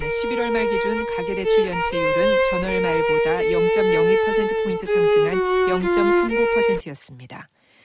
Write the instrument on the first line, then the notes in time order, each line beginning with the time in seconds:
violin
0.00 A#4
1.43 A4
1.71 A#4
1.91 C5
2.67 A#4
3.37 A4
4.85 G#4
5.32 F#4
5.83 F4
6.29 A#4